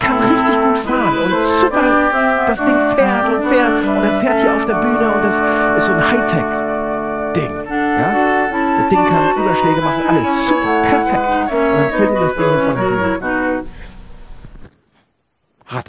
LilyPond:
<<
  \new Staff \with { instrumentName = "flute" } { \time 4/4 \tempo 4 = 141 a'2 b'4 c''4 | d''4 e''4 d''2~ | d''4 e''4. d''4.~ | d''1~ |
d''2 fis''2 | a''2 ais''4 gis''4~ | gis''4 fis''2 e''4 | dis''4 cis''2 b'4 | }
  \new Staff \with { instrumentName = "oboe" } { \time 4/4 e'2 b'4. a'8 | g'2 fis'4 g'4 | fis'4 b'4 a'4 fis'4~ | fis'1~ |
fis'2 a'2~ | a'4 d''8 c''8 b'2 | cis''2 b'4 cis''4~ | cis''8 b'4. ais'4 fis'4 | }
  \new Staff \with { instrumentName = "clarinet" } { \time 4/4 c'2 e'2 | d'4 c'8 b8 a4 b8 c'8 | d'2 cis'4 a4~ | a1~ |
a2 d'4 fis'4 | e'4 fis'2 e'4~ | e'2~ e'8 dis'8 cis'4 | dis'8 fis'8 gis'8 cis'8 fis'8 e'8 dis'4 | }
  \new Staff \with { instrumentName = "bassoon" } { \time 4/4 a,4 a4 gis4 a4 | b4 c'4 d'4 g8 a8 | b8 a8 g4 a4 d4~ | d1~ |
d2. d'4 | cis'4 d'4 dis'4 e'8 dis'8 | cis'8 b8 a4 gis4 ais4 | b4 e4 fis4 b,4 | }
>>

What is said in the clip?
kann richtig gut fahren und super das Ding fährt und fährt und er fährt hier auf der Bühne und das ist so ein Hightech-Ding, ja. Das Ding kann Überschläge machen, alles super, perfekt. Und dann fällt ihm das Ding hier von der Bühne. Rad